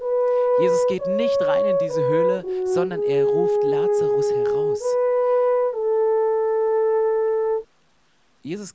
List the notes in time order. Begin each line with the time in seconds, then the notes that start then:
0.00 B4
0.98 C#5
1.89 B4
2.43 F#4
2.90 G#4
4.80 B4
5.73 A4